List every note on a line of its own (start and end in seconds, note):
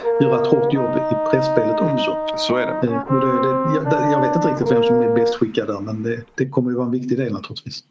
0.00 0.74 A#3
0.74 2.85 D#4
2.86 3.05 C#4
3.07 3.83 C4
3.83 4.60 D4
4.62 5.38 A#3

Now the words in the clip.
göra ett hårt jobb i pressspelet mm, också. Mm, så är det. Eh, och det, det jag, jag, vet inte riktigt vem som är bäst skickad där men det, det kommer ju vara en viktig del naturligtvis.